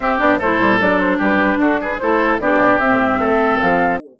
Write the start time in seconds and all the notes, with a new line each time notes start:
0.00 C4 G4 E5
0.18 B3 D4 D5
0.39 A3 E4 A4 C5
0.60 G3
0.80 F#3 D4 D5
0.99 C5
1.17 G3 G4 B4
1.57 D4 F#4 A4
1.80 G#4 B4
1.98 A3 E4 A4 C5
2.39 B3 D4 G4 D5
2.79 C4 E5
3.19 A3 A4
3.59 F3 F5